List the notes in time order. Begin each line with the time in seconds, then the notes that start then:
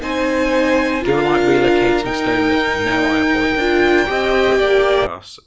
0.00 C4 D#4 C5 G#5
1.00 D4 F4 A#4
1.07 F5
2.04 D#4 G5
3.56 D4 F4
4.06 C4 G4 D#5
4.58 A#3 D5